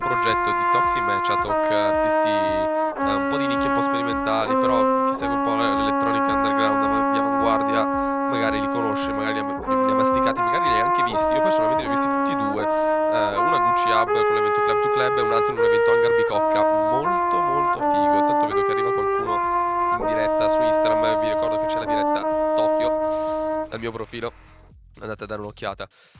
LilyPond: \new Staff \with { instrumentName = "trombone" } { \time 4/4 \tempo 4 = 81 f'2 dis'2 | cis'2 c'4 cis'4~ | cis'1~ | cis'4 c'4 f'4 dis'4 |
cis'4 dis'4 f'4 gis'4~ | gis'4 ais'4 dis'4 f'4 | d'4 g'4 f'4 dis'4~ | dis'4. d'8 dis'2 | }